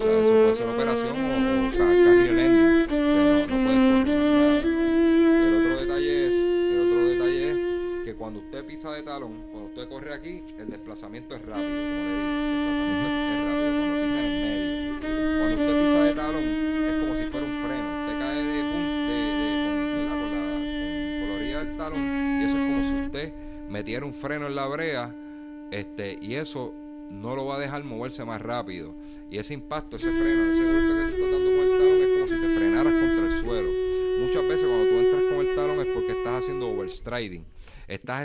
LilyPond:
\new Staff \with { instrumentName = "viola" } { \time 4/4 \tempo 4 = 52 a8 ais8 c'8 f'8 e'8 d'8 c'8 d'8 | e'4 f'2 dis'4~ | dis'2 d'2~ | d'4 dis'8 d'8 dis'4 d'4~ |
d'2. cis'4 | d'1~ | d'2 e'4 fis'4 | e'4 fis'2. | }